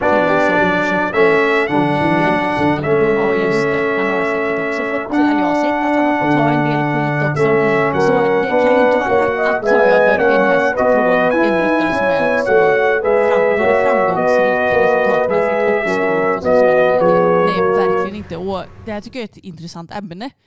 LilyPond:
<<
  \new Staff \with { instrumentName = "trumpet" } { \time 4/4 \tempo 4 = 106 d''2 e''4 fis''4~ | fis''4 e''2.~ | e''4 fis''2.~ | fis''4 e''4 fis''2~ |
fis''4 gis''4 fis''4 dis''4 | gis''2 fis''4 e''4~ | e''4 dis''2 e''4~ | e''4 dis''4 cis''2 | }
  \new Staff \with { instrumentName = "horn" } { \time 4/4 fis'8 g'8 a'2.~ | a'1~ | a'1~ | a'2 ais'4 b'4 |
cis''8 dis''8 e''8 dis''8 cis''4 b'4~ | b'4 cis''2 b'4 | cis''4 b'2. | ais'4 fis'4 gis'4 fis'4 | }
  \new Staff \with { instrumentName = "trombone" } { \time 4/4 d'2 cis'4 d'4~ | d'4 cis'2.~ | cis'4 d'2.~ | d'4 cis'2 d'4 |
fis'4 b4 cis'4 fis'4 | e'2 fis'4 gis'4 | fis'2. gis'4 | cis'4 b2 ais4 | }
  \new Staff \with { instrumentName = "tuba" } { \time 4/4 b4 fis4 a4 d8 e8 | fis8 d8 a2.~ | a4 d'2 d4~ | d4 a4 fis4 b4 |
ais4 gis4 ais4 b4 | e'8 dis'8 cis'8 b8 a4 gis4 | ais4 b4 ais4 gis4 | fis4 b4 f4 fis4 | }
>>